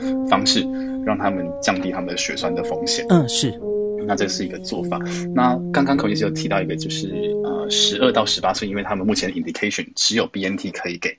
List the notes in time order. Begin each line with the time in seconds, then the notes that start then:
0.00 C4
1.22 C#4
2.41 A#3
3.60 G#3
4.14 F#3
4.74 F3
5.94 D#3
7.10 G#3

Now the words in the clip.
方式，让他们降低他们的血栓的风险。嗯，是。那这是一个做法。那刚刚孔医师有提到一个，就是呃，十二到十八岁，因为他们目前的 indication 只有 BNT 可以给。